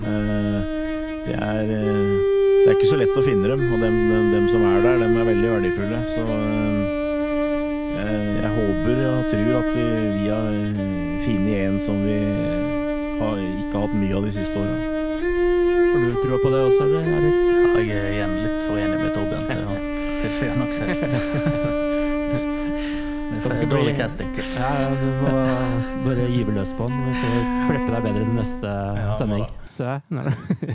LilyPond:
\new Staff \with { instrumentName = "viola" } { \time 4/4 \tempo 4 = 67 dis'2 g'2 | f'2~ f'8 dis'8 d'4~ | d'4 dis'2. | d'1 |
dis'4 f'4 g'4 f'4 | dis'2 d'2~ | d'2. c'4~ | c'2 b2 | }